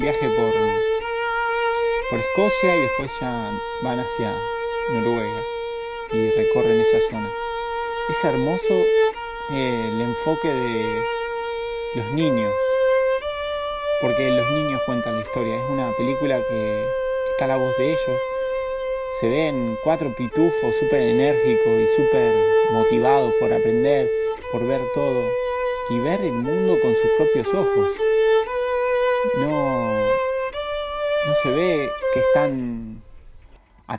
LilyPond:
\new Staff \with { instrumentName = "violin" } { \time 4/4 \tempo 4 = 59 a'4 ais'4 c''4 ais'4~ | ais'2 a'4 ais'4~ | ais'8 a'8 ais'2. | c''4 d''2 c''4~ |
c''1 | a'1 | b'2 a'4 g'8 a'8 | b'4 c''4 d''4. c''8 | }